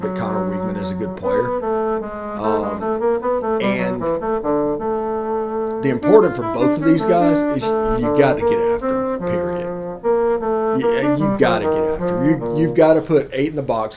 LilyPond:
\new Staff \with { instrumentName = "bassoon" } { \time 4/4 \tempo 4 = 150 fis2. b4 | a4 gis4 a8 gis8 a8 ais8 | b8 a8 g8 fis8 e8 a8 d4 | a2. d'8 f'8 |
e'8 d'8 cis'8 a8 d'4 a4 | d4 ais4 c'4 f4~ | f4 ais4 a4 ais8 d'8 | g8 f8 dis4 f4 ais,4 | }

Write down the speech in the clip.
but Conner Weigman is a good player. Um, and the important for both of these guys is you got to get after them. Period you, uh, you got to get after You you've got to put eight in the box.